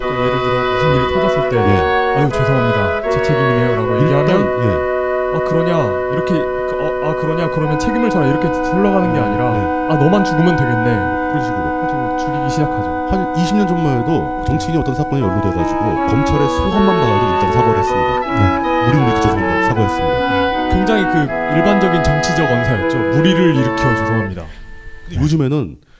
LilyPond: <<
  \new Staff \with { instrumentName = "flute" } { \time 4/4 \tempo 4 = 79 dis''4. e''8 fis''4 e''4~ | e''4 dis''2.~ | dis''2 fis''2~ | fis''1~ |
fis''1 | gis''2 a''2 | gis''4 fis''8 gis''16 a''16 fis''2 | e''2 b'4 cis''4 | }
  \new Staff \with { instrumentName = "oboe" } { \time 4/4 b'2 cis''4 b'4 | cis''4 b'2.~ | b'1~ | b'1~ |
b'1~ | b'4 cis''2~ cis''8 dis''8 | e''8 dis''8 cis''8 a'8 b'4. fis'8 | gis'2. a'4 | }
  \new Staff \with { instrumentName = "clarinet" } { \time 4/4 fis'2. gis'4 | fis'1~ | fis'2 dis'2~ | dis'1~ |
dis'1 | e'2 fis'2 | e'2~ e'8 cis'8 dis'4 | b2 e'2 | }
  \new Staff \with { instrumentName = "bassoon" } { \time 4/4 b,4 b4 ais4 gis4 | ais4 b2.~ | b1~ | b1~ |
b1 | e'8 dis'8 cis'8 b8 a8 gis8 a8 b8 | cis'8 b8 a8 fis8 b4 b,4 | e2. a4 | }
>>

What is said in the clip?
그러니까 예를 들어 무슨 일이 터졌을 때 예. 아유 죄송합니다 제 책임이네요라고 얘기하면 예. 아 그러냐 이렇게 그, 어, 아 그러냐 그러면 책임을 져라 이렇게 흘러가는 게 네, 아니라 네. 아 너만 죽으면 되겠네 그런 식으로 가지고 죽이기 시작하죠. 한 20년 전만 해도 정치인이 어떤 사건에 연루돼 가지고 검찰의 소환만 봐도 일단 사과를 했습니다. 네. 무리를 일으켜 죄송합니다. 사과했습니다. 예. 굉장히 그 일반적인 정치적 언사였죠. 무리를 일으켜 죄송합니다. 근데 요즘에는